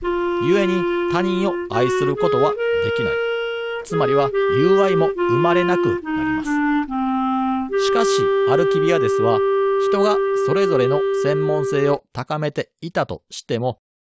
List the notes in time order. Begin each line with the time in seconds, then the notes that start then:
0.02 F4
1.70 F#4
2.14 G#4
2.55 A#4
3.89 G#4
4.31 G4
5.14 F4
6.01 D#4
6.42 D4
6.86 C4
7.69 G4